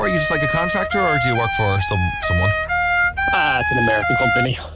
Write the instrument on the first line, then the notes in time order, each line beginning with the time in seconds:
trumpet
0.02 D#5
0.90 F5
1.34 G5
1.79 G#5
2.22 D#5
2.68 F5
3.16 G5
3.59 G#5
4.02 F5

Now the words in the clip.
Are you just like a contractor, or do you work for some someone? Ah, it's an American company.